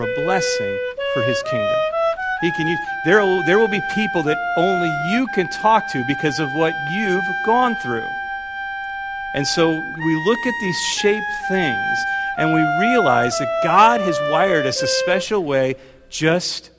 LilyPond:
\new Staff \with { instrumentName = "clarinet" } { \time 4/4 \tempo 4 = 126 b'2 cis''4 dis''4 | e''8 fis''8 gis''4 g''2~ | g''4 f''2 g''4~ | g''1~ |
g''1~ | g''4 ais''2 gis''4 | g''2 f''2 | e''4 d''2 c''4 | }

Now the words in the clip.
a blessing for his kingdom. He can use there will, there will be people that only you can talk to because of what you've gone through. And so we look at these shaped things and we realize that God has wired us a special way just